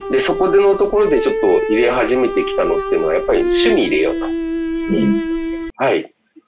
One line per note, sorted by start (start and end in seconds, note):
0.00 0.96 G4
0.96 1.90 A4
1.90 3.31 G4
3.31 3.78 F4
3.81 5.70 E4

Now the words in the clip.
で、そこでのところでちょっと入れ始めてきたのっていうのは、やっぱり趣味入れようと。うんはい。